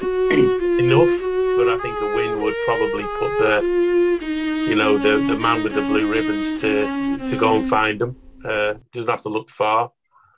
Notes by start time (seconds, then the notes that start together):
0.00 F#4
0.59 F4
1.19 F#4
1.78 G#4
2.40 A#4
2.99 G#4
3.59 F4
4.21 D#4
4.78 C#4
5.39 D#4
5.70 C#4
5.98 D#4
6.60 C#4
7.18 C4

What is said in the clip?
enough. But I think a win would probably put the, you know, the the man with the blue ribbons to to go and find them. Uh, doesn't have to look far.